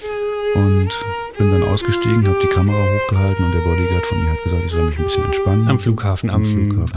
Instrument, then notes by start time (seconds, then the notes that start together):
violin
0.00 G#4
0.85 A#4
1.34 G#4
1.81 F4
2.22 G4
2.68 C5
3.14 A#4
4.70 G#4
4.96 G4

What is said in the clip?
Und bin dann ausgestiegen, habe die Kamera hochgehalten und der Bodyguard von ihr hat gesagt, ich soll mich ein bisschen entspannen. Am Flughafen, am, Flughafen.